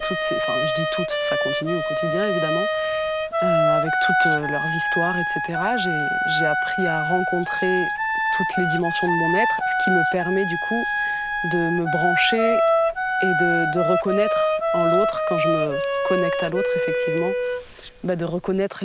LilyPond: \new Staff \with { instrumentName = "clarinet" } { \time 4/4 \tempo 4 = 109 dis''2 d''4 dis''4~ | dis''2 e''4 fis''4 | gis''2 fis''2~ | fis''4. gis''4 a''4 fis''8 |
gis''8 a''4 fis''4 gis''4.~ | gis''4. fis''4 e''4 fis''8~ | fis''4 e''8 dis''4 e''4 dis''8~ | dis''8 cis''4. b'2 | }